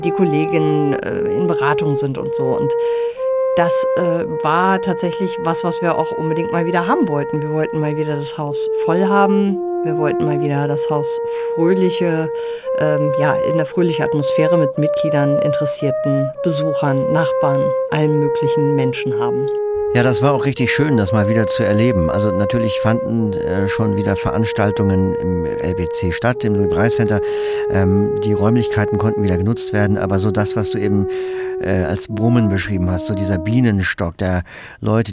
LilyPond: \new Staff \with { instrumentName = "horn" } { \time 4/4 \tempo 4 = 57 g'4 gis'4 ais'4 c''4 | ais'1 | a'4 f'4 ais'2 | c''4 ais'8 c''8 d''4 dis''8 cis''8 |
c''4 ais'4 gis'4. ais'8 | c''2 ais'2~ | ais'4 gis'2. | fis'2~ fis'8 e'8 dis'4 | }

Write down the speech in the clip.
die Kolleginnen äh, in Beratung sind und so. Und das äh, war tatsächlich was, was wir auch unbedingt mal wieder haben wollten. Wir wollten mal wieder das Haus voll haben. Wir wollten mal wieder das Haus fröhliche, ähm, ja, in der fröhliche Atmosphäre mit Mitgliedern, Interessierten, Besuchern, Nachbarn, allen möglichen Menschen haben. Ja, das war auch richtig schön, das mal wieder zu erleben. Also natürlich fanden äh, schon wieder Veranstaltungen im LBC statt, im Louis Breis Center. Ähm, die Räumlichkeiten konnten wieder genutzt werden, aber so das, was du eben äh, als Brummen beschrieben hast, so dieser Bienenstock der Leute,